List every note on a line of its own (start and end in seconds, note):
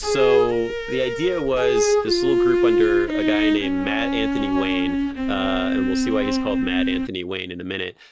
0.03 0.50 G#4
0.50 1.53 A#4
1.57 2.06 G#4
2.06 3.08 F4
3.08 3.59 D#4
3.60 5.14 C#4
5.15 7.07 C4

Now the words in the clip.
So the idea was this little group under a guy named Mad Anthony Wayne, uh, and we'll see why he's called Mad Anthony Wayne in a minute.